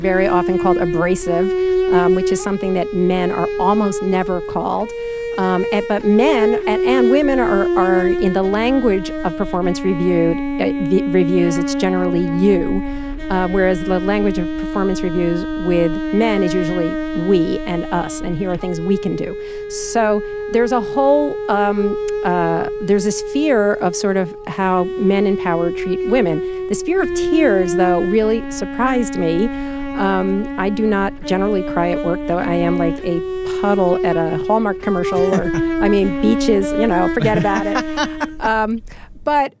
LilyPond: \new Staff \with { instrumentName = "viola" } { \time 4/4 \tempo 4 = 50 f'4 fis'4 gis'2 | ais'4 gis'8 fis'8 f'4 dis'4 | cis'2. dis'4~ | dis'2.~ dis'8 gis'8~ |
gis'1~ | gis'8 fis'2 f'4 cis'8~ | cis'2 d'4 cis'8 fis'8~ | fis'4 g'8 e'8 cis'8 d'16 e'16 dis'4 | }